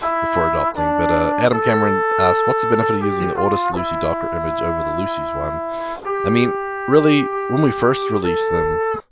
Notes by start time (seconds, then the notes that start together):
0.01 E4
0.75 D4
1.52 A4
3.00 G4
3.36 F4
3.75 E4
6.05 G4
8.23 A4